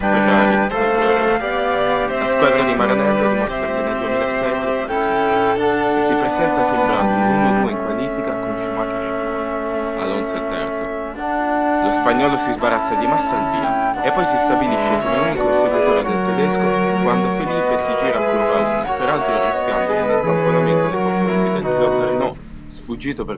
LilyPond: <<
  \new Staff \with { instrumentName = "flute" } { \time 4/4 \tempo 4 = 86 g''4 f''2 e''4 | d''4 e''2 g''4 | fis''2 g''4 e''4~ | e''1 |
fis''2 a''4. g''8 | fis''4 e''4 d''4 cis''4~ | cis''4 dis''4 e''4 fis''8 e''8 | dis''4 cis''2 b'4 | }
  \new Staff \with { instrumentName = "violin" } { \time 4/4 b'4 c''4 d''4 c''4 | b'4 c''2 a'4~ | a'4 b'2 a'4~ | a'1~ |
a'1~ | a'4 b'8 cis''8 fis'8 gis'8 ais'4~ | ais'4 b'2 cis''4~ | cis''8 b'4. ais'4 fis'4 | }
  \new Staff \with { instrumentName = "trombone" } { \time 4/4 d'4 a'4 g'2~ | g'2. e'4 | d'2. cis'4~ | cis'1 |
d'2 e'8 d'8 e'4 | d'4. cis'8 d'8 e'8 fis'4~ | fis'2 gis'4 fis'4~ | fis'8 gis'16 a'16 gis'4 fis'8 e'8 dis'4 | }
  \new Staff \with { instrumentName = "cello" } { \time 4/4 g4 a4 b4 c'4 | g4 c'2 cis'4 | d'4 b4 g4 a4~ | a1 |
d'2 cis'2 | d'4 gis8 ais8 b4 fis4~ | fis4 b8 ais8 gis4 ais4 | b4 e4 fis4 b,4 | }
>>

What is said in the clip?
Ferrari contro Renault. La squadra di Maranello dimostra che nel 2006 vuole fare sul serio e si presenta timbrando un 1-2 in qualifica con Schumacher in pole. Alonso è terzo, lo spagnolo si sbarazza di massa al via e poi si stabilisce come unico inseguitore del tedesco quando Felipe si gira a curva 1, peraltro rischiando un intamponamento nei confronti del pilota Renault sfuggito per